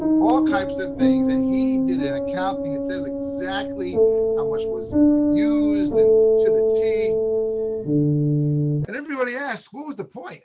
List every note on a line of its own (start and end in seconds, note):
0.00 0.48 D#4
0.48 0.97 C#4
0.99 1.97 C4
1.97 3.93 C#4
3.93 4.91 A3
4.91 5.90 D4
5.91 7.84 A3
7.84 8.83 D3